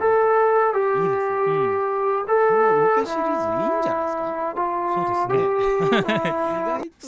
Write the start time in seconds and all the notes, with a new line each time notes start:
0.00 A4
0.73 G4
2.28 A4
3.04 E4
4.55 F4
5.29 G4
6.04 E4